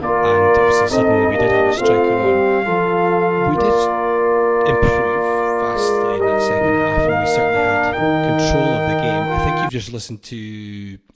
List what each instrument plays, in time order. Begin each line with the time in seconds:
0.00 tuba A#3, trombone F4, horn A#4, trumpet D5
0.89 tuba C4, trombone D#4, horn A4, trumpet D#5
1.32 tuba A#3, trombone D4, horn G4
1.76 tuba A3, trombone C4, horn F4, trumpet F5
2.21 tuba G3, horn G4
2.64 tuba F3, trombone F4, horn A4
3.54 tuba A#3, horn A#4, trumpet D5
5.73 tuba G#3
6.15 tuba G3, trumpet D#5
6.22 trombone D#4
6.60 tuba D#3
7.04 tuba A#3, trumpet F5
7.53 trombone D4
7.92 tuba D#3, trombone D#4, trumpet G5
9.28 trombone F4